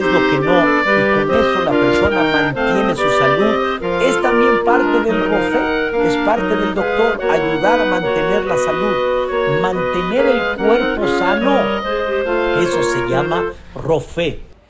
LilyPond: <<
  \new Staff \with { instrumentName = "oboe" } { \time 4/4 \tempo 4 = 142 c''4 d''2 dis''4 | f''4 g''4 f''8 dis''8 d''4 | dis''4 f''4 d''4 ais'4 | dis''8 f''8 fis''4 f''4 dis''4 |
f''4 fis''2. | dis''2 cis''4 dis''4 | f''4 fis''4 f''4 dis''4~ | dis''4 f''4 cis''4 c''4 | }
  \new Staff \with { instrumentName = "clarinet" } { \time 4/4 g'4. a'8 b'4 c''4 | ais'2 c''4 d''4~ | d''8 c''8 ais'8 a'8 ais'4 f'4 | ais'1 |
b'4 cis''4 b'4 cis''4 | b'2 cis''4 b'4~ | b'4 ais'4 gis'8 cis''4. | c''2~ c''8 ais'4 a'8 | }
  \new Staff \with { instrumentName = "clarinet" } { \time 4/4 dis'4 d'4 g'2 | f'4 dis'8 d'8 c'4 g'4~ | g'4 f'2 d'4 | dis'2 d'4 dis'4 |
gis'4 fis'8 e'8 dis'4 fis'4~ | fis'1 | gis'4 cis'8 dis'8 f'4 ais'4 | gis'8 g'8 f'2. | }
  \new Staff \with { instrumentName = "bassoon" } { \time 4/4 c'4 b4 g4 c'4 | d'4 dis'4 a4 b4 | c'4 f4 ais4. gis8 | fis8 f8 dis4 ais4 fis4 |
gis4 ais4 b4 ais4 | b2 ais4 b4 | ais8 gis8 ais8 c'8 cis'4 g4 | gis4 a4 ais4 f4 | }
>>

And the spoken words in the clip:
es lo que no, y con eso la persona mantiene su salud. Es también parte del rofe, es parte del doctor, ayudar a mantener la salud, mantener el cuerpo sano eso se llama rofe.